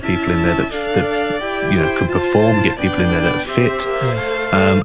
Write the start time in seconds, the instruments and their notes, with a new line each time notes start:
0.00 cello C#4, viola E4, violin E5 A5
0.70 cello D4, viola A4, violin D5 F5
1.39 cello E4, viola G4, violin G5
1.75 violin C5
2.04 viola F4, cello F4, violin A5
2.41 viola E4
2.76 cello B3, viola D4, violin D5 G5
3.45 cello C4, viola G4, violin C5 E5
3.81 cello A#3
4.13 cello A3, viola A4, violin F5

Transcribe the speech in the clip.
people in there that that you know can perform, get people in there that fit. Yeah. Um,